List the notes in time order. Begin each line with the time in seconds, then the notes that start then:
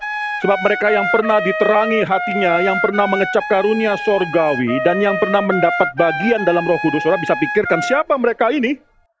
0.00 G#5
0.41 F#5
0.84 F5
1.21 D#5
2.10 F5
2.92 F#5
3.38 G#5
4.66 D#5
5.50 F5
5.96 G5
6.36 G#5
7.63 F5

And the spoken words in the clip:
Sebab mereka yang pernah diterangi hatinya, yang pernah mengecap karunia sorgawi, dan yang pernah mendapat bagian dalam roh kudus. Saudara bisa pikirkan siapa mereka ini?